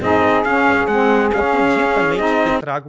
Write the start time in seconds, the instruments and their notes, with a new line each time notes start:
0.00 cello C4, saxophone D#4 G#4, trumpet D#5
0.44 cello C#4, saxophone C#4, trumpet F5
0.86 cello G#3, saxophone C4, trumpet F#5
1.32 saxophone C#4, cello C#4, trumpet F5
2.16 cello C4, saxophone D#4, trumpet D#5